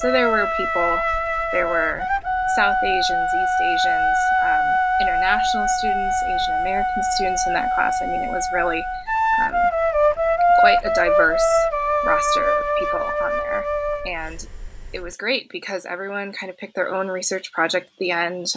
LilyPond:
\new Staff \with { instrumentName = "flute" } { \time 4/4 \tempo 4 = 136 e''1~ | e''8 fis''16 g''16 fis''2.~ | fis''1~ | fis''1~ |
fis''1~ | fis''8 a''4 f''8 e''8 d''8 e''8 f''8~ | f''8 e''8 d''8 e''4 d''4.~ | d''1 | }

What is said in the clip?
So there were people, there were South Asians, East Asians, um, international students, Asian American students in that class. I mean, it was really um, quite a diverse roster of people on there. And it was great because everyone kind of picked their own research project at the end.